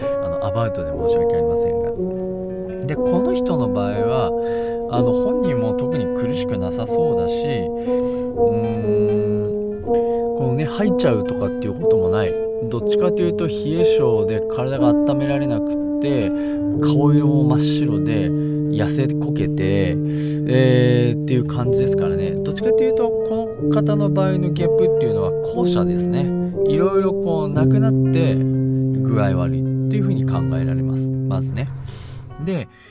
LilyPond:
\new Staff \with { instrumentName = "tuba" } { \time 4/4 \tempo 4 = 61 cis'4 ais4 fis4 b4 | ais4 b2 ais4 | b8 ais8 gis4 ais4 b4 | a4 gis4 a4 d'4~ |
d'4 d2.~ | d2 g4 a4 | d4 a4 f4 g4 | c1 | }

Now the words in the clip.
あのアバウトで申し訳ありませんが。でこの人の場合はあの本人も特に苦しくなさそうだしうーんこのね吐いちゃうとかっていうこともない。どっちかというと冷え性で体が温められなくって顔色も真っ白で痩せこけて、えー、っていう感じですからね。どっちかというとこの方の場合のゲップっていうのは後者ですね。いろいろこうなくなって具合悪いっていうふうに考えられます。まずね。で